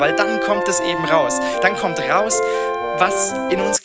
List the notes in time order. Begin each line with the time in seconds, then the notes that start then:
0.00 E4 G4 C5 G5
0.52 F4 A5
0.76 E4
1.01 D4 D5
1.26 C4
1.52 A#3 G5
1.78 E4 C5
2.29 A3 F4 F5
2.53 G5
2.80 A#3 D5
3.06 G3
3.28 C4 E4 C5
3.55 A#3 D4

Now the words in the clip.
weil dann kommt es eben raus. Dann kommt raus, was in uns